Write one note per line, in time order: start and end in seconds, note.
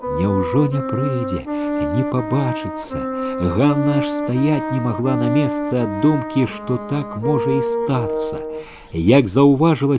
0.00 0.69 B3
0.69 1.42 C4
1.45 2.14 D4
2.14 2.87 D#4
2.88 3.59 C4
3.59 4.31 D4
4.32 5.02 D#4
5.02 5.74 D4
5.78 6.48 D#4
6.48 7.20 G#3
7.21 7.91 A#3
7.91 8.63 D#3